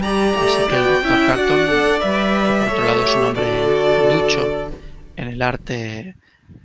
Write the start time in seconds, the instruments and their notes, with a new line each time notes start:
0.00 cello G3, viola G4, violin D5 A#5
0.35 cello A3
0.69 cello B3, viola F#4, violin G5
1.02 cello C#4, viola E4, violin E5
1.32 cello D4, viola F#4, violin D5 F#5
1.67 viola A4
2.00 cello G3, viola B4, violin E5
2.67 cello A3, viola A4, violin C#5
3.04 viola G4
3.34 cello D3, viola F#4, violin A4 D5